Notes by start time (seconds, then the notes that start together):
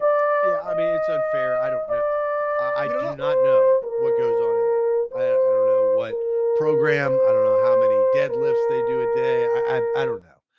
0.00 D5
0.65 D#5
1.88 D5
3.18 C5
3.82 A#4
5.11 C5
6.09 A#4
7.01 C5
8.29 A#4